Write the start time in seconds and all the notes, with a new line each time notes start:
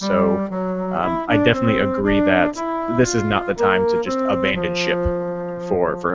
0.00 G3
0.49 F#3
1.02 E4
1.28 D4
1.52 C4
2.03 D4
2.55 E4
3.03 F4
3.57 A#3
4.04 C4
4.53 F3